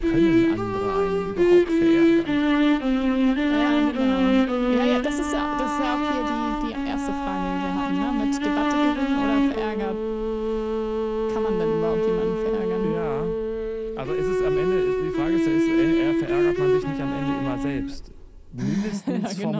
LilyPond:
\new Staff \with { instrumentName = "viola" } { \time 4/4 \tempo 4 = 107 e'4 g'4. f'8 e'4 | d'4 c'4 d'4 c'4 | b4 d'2. | cis'2. d'4 |
cis'4 a2.~ | a1~ | a4 fis'2 e'4~ | e'4 f'8 fis'8 cis'2 | }